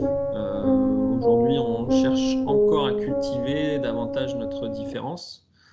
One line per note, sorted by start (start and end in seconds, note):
0.00 0.62 C#4
0.62 1.21 C4
1.21 1.83 A#3
1.87 2.46 C4
2.46 3.06 G#3
3.06 4.92 C#4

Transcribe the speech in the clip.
Aujourd'hui, on cherche encore à cultiver davantage notre différence,